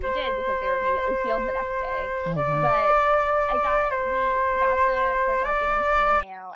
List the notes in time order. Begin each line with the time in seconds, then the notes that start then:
0.02 C5
2.35 D5
3.90 C5
5.44 D5